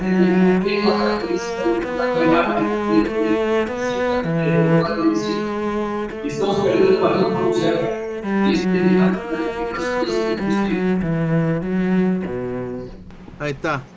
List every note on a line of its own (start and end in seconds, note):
0.00 0.61 F#3
0.61 1.20 G#3
1.20 1.81 A#3
1.83 2.44 B3
2.44 3.05 G#3
3.07 3.67 A3
3.67 4.24 B3
4.24 4.85 E3
4.87 6.09 G#3
6.10 8.23 A3
8.23 8.53 G3
8.54 9.14 F#3
9.14 9.75 A#3
9.76 10.07 B3
10.07 10.37 A3
10.40 10.70 G3
10.70 11.01 F#3
11.02 11.61 E3
11.61 12.22 F#3
12.25 12.87 B2